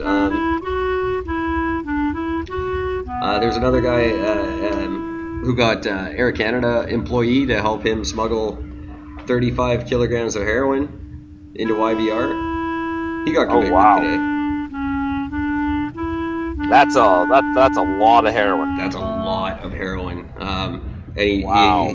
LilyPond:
\new Staff \with { instrumentName = "clarinet" } { \time 4/4 \tempo 4 = 98 d'8 e'8 fis'4 e'4 d'8 e'8 | fis'4 b4 e'2~ | e'4 d'2.~ | d'1~ |
d'2. e'4~ | e'2 d'2 | cis'4 d'4 e'4 d'4~ | d'2 cis'4 a4 | }